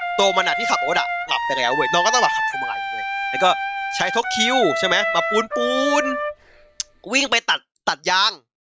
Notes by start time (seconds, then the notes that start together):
0.00 F5
1.28 A#5
1.70 A5
2.52 G5
4.23 F#5
4.62 E5
5.51 D5